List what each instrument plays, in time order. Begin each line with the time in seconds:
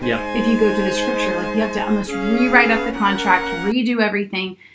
0.00 cello G#3, viola D#4, violin C5 G#5
2.05 cello C#4, viola C#4, violin G#4 F5
2.52 cello B3
2.93 cello A#3, violin A#4 F#5